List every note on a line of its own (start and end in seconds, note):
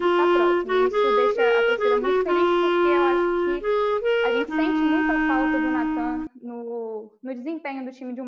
0.00 0.66 F4
0.66 0.88 F#4
0.90 1.34 G#4
1.34 1.78 A#4
1.78 2.00 G#4
2.01 2.23 F#4
2.25 3.59 F4
3.60 4.01 G#4
4.01 4.46 A#4
4.48 6.27 D#4